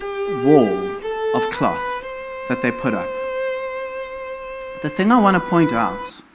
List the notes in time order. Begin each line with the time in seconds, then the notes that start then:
0.00 G4
1.02 A4
1.53 B4
2.02 C5
5.08 B4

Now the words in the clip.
wall of cloth that they put up. The thing I want to point out,